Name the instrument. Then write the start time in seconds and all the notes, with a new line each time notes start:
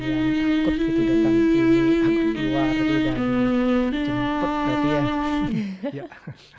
viola
0.00 D#4
0.78 E4
2.35 D#4
3.17 B3
3.92 D4